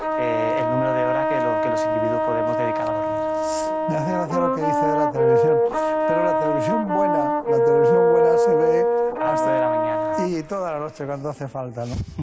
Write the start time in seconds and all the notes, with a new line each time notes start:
0.00 D#4
4.31 C4
4.59 D4
5.13 A#3
5.72 D#4
6.86 D4
7.44 A#3
9.16 D#4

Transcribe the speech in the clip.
eh, el número de horas que, lo- que los individuos podemos dedicar a dormir. Me hace gracia lo que dice de la televisión. Pero la televisión buena, la televisión buena se ve A las hasta- 9 de la mañana. y toda la noche cuando hace falta, ¿no?